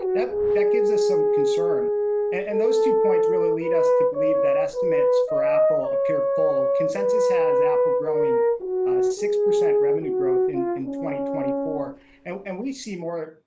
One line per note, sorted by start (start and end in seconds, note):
0.00 0.28 F#4
0.28 2.49 G#4
2.49 3.60 A4
3.60 4.13 B4
4.13 4.69 C#5
4.73 5.27 B4
5.27 5.83 D#5
5.83 6.94 C#5
6.94 8.04 B4
8.04 8.59 A#4
8.60 9.15 F#4
9.17 10.01 G#4
10.01 10.53 F#4
10.53 10.81 F4
10.84 11.95 C#4